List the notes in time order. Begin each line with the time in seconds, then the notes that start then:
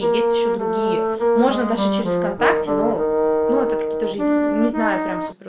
0.00 A#3
0.58 A3
1.19 A#3
1.47 G#3
1.76 G3
2.03 F3
2.38 D#3
2.64 D3
2.95 D#3
4.17 D4
4.72 D#4